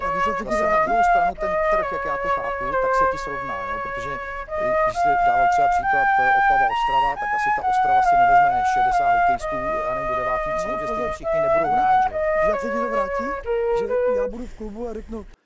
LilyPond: \new Staff \with { instrumentName = "flute" } { \time 4/4 \tempo 4 = 134 cis''4 dis''4 f''4 dis''4 | cis''2 c''4 cis''4~ | cis''2 dis''4 f''4~ | f''4 g''2 ais''4 |
gis''4 fis''4 f''4 fis''4 | f''4 dis''2.~ | dis''4 e''4 fis''4 dis''4 | cis''2 ais'4 b'4 | }